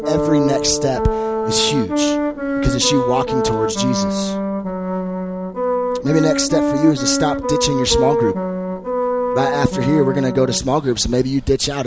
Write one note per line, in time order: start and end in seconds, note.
0.00 0.92 D3
0.94 1.86 A3
1.88 2.34 D4
2.36 2.80 C#4
2.80 3.26 B3
3.26 3.72 A3
3.74 4.63 G3
4.63 5.53 F#3
5.53 5.99 B3
6.03 6.48 C#4
6.48 6.94 D4
6.94 7.40 C#4
7.40 7.86 B3
7.88 8.33 A#3
8.33 8.79 F#3
8.83 9.70 B3
9.70 10.62 F#3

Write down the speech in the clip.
Every next step is huge because it's you walking towards Jesus. Maybe next step for you is to stop ditching your small group right after here, we're going to go to small groups, so maybe you ditch out